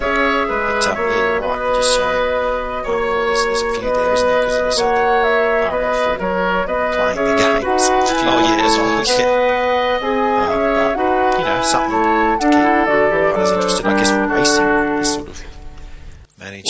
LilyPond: <<
  \new Staff \with { instrumentName = "flute" } { \time 4/4 \tempo 4 = 126 e''2. dis''4~ | dis''2 cis''2 | dis''2 fis''4 e''4 | dis''4 cis''4 dis''4 e''4 |
fis''4 gis''4 a''8 gis''8 fis''4~ | fis''4 gis''4 e''4 fis''4 | gis''4 a''4 fis''4 d''4~ | d''8 c''8 ais'4 a'2 | }
  \new Staff \with { instrumentName = "oboe" } { \time 4/4 cis''4 b'4 cis''4 b'4~ | b'2 cis''2 | b'2 cis''2 | b'4 ais'4 b'4 cis''4 |
b'2 cis''4 dis''4~ | dis''2 cis''4 b'4~ | b'4 cis''4 a'2 | d'4 g'4 fis'2 | }
  \new Staff \with { instrumentName = "clarinet" } { \time 4/4 gis'2 fis'2~ | fis'1~ | fis'1~ | fis'2. gis'4 |
fis'4 e'2 b'4~ | b'4 gis'2 fis'4 | e'2 d'8 e'8 fis'8 g'8 | a'4 d'2. | }
  \new Staff \with { instrumentName = "bassoon" } { \time 4/4 cis'4 gis4 ais4 b4~ | b2 ais2 | b2 ais2 | b4 fis4 b4 cis'4 |
dis'4 e'4 a4 b4~ | b4 c'4 cis'4 dis'4 | e'4 a4 d'4 d8 e8 | fis4 g4 d2 | }
>>